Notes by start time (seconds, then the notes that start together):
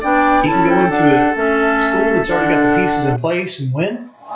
0.00 B3 D4 D5 G5
0.43 C#4 E4 A4 A5
0.69 G5
0.89 D4 F#5
1.34 A3 C#4 E5
2.27 D3 D4 F#5